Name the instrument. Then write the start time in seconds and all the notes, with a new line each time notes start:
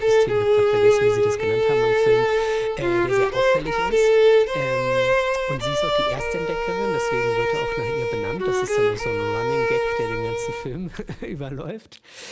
violin
0.00 A4
0.28 G#4
1.38 A4
2.81 F4
3.08 G4
3.32 C5
3.66 A#4
3.91 A4
4.47 C5
5.60 D5
6.18 A#4
8.39 F#4
8.68 G#4
8.98 A#4